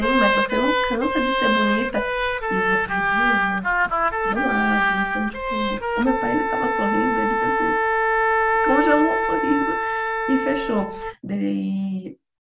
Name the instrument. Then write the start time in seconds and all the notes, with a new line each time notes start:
oboe
0.01 C5
0.49 B4
1.00 C5
1.92 B4
2.41 A4
2.88 G4
3.63 F4
3.90 E4
4.11 A4
4.35 G4
5.33 C5
5.80 A#4
6.05 A4